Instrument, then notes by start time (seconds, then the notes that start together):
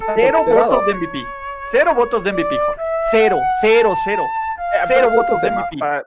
flute
0.00 A4
0.69 D5
0.91 C#5
2.30 D5
2.77 E5
3.19 F#5
3.68 A5
4.57 F5